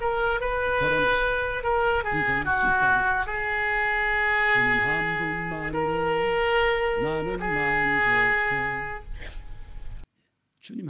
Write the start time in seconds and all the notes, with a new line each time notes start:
0.00 A#4
0.40 B4
1.63 A#4
2.03 G#4
2.44 F#4
3.25 G#4
5.73 A#4
7.39 G#4